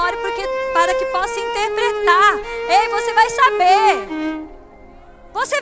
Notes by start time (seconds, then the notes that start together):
0.00 A#4
0.40 C5
1.21 A#4
1.63 G#4
2.42 A#4
3.43 G#4
3.66 G4
4.08 D#4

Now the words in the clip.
ora porque para que possa interpretar. Ei, você vai saber. Você